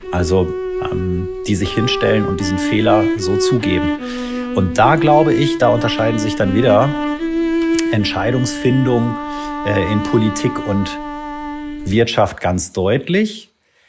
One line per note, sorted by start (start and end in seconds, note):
0.03 1.62 F#4
1.62 2.39 G4
2.39 2.77 D4
2.77 3.17 E4
3.19 3.59 F#4
3.61 3.98 D4
3.98 4.78 B3
4.82 5.60 E4
5.60 6.40 D4
6.42 6.79 C4
6.79 7.19 D4
7.19 7.99 E4
7.99 11.99 D4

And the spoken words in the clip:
Also ähm, die sich hinstellen und diesen Fehler so zugeben. Und da glaube ich, da unterscheiden sich dann wieder Entscheidungsfindung äh, in Politik und Wirtschaft ganz deutlich.